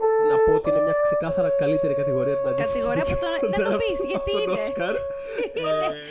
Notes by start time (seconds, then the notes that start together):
0.00 A4
0.64 D5
1.26 C#5
5.62 D#5